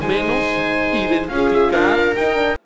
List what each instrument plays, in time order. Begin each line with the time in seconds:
0.00 double bass G#3, horn D#4, viola C5, oboe G#5
1.28 double bass C#4, horn F4, viola G#4, oboe F5
1.53 oboe E5
1.72 double bass D4, viola A#4, oboe F5
2.15 double bass D#4, horn D#4, oboe G5
2.34 horn D4